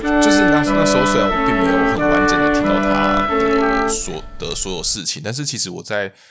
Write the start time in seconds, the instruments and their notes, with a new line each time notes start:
0.00 bassoon D4, viola D4, oboe A4 F#5
0.65 bassoon G3, oboe B4 E5
1.29 bassoon A3, viola C#4, oboe A4
1.65 oboe G4
1.95 bassoon D3, viola D4, oboe F#4 D5
2.60 bassoon G3, oboe B4 E5
3.28 bassoon A3, viola C#4, oboe A4
3.60 oboe G4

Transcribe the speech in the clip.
就是那那时候，虽然我并没有很完整的听到他的所的所有事情，但是其实我在